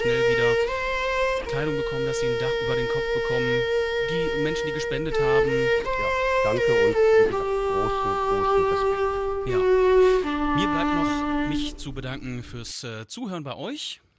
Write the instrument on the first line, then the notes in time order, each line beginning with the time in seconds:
viola
0.00 A#4
0.68 C5
1.46 A#4
5.12 A4
5.47 A#4
5.84 C5
6.57 A#4
6.93 A4
7.31 G4
9.49 F#4
10.23 D4